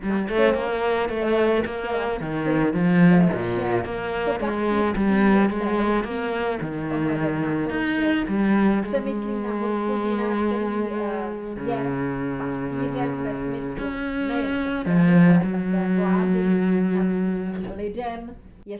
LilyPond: \new Staff \with { instrumentName = "cello" } { \time 4/4 \tempo 4 = 109 g8 a8 ais4 a4 ais4 | dis4 f4 ais,4 ais4 | gis4 g4 gis4 ais4 | dis2 dis'4 g4 |
gis1~ | gis4 cis2.~ | cis4 cis'2 f4 | fis1 | }